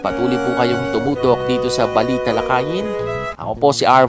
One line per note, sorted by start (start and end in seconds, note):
0.00 1.13 A#3
0.00 1.11 C#4
0.00 1.13 C#5
0.00 1.15 F#5
1.13 2.24 B3
1.13 2.80 F#4
1.13 3.35 B4
1.13 3.06 D#5
2.24 2.79 A#3
2.80 3.35 G#3
2.80 3.35 G#4
3.06 3.34 E5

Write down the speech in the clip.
Patuloy po kayong tumutok dito sa Balita Lakayin. Ako po si R.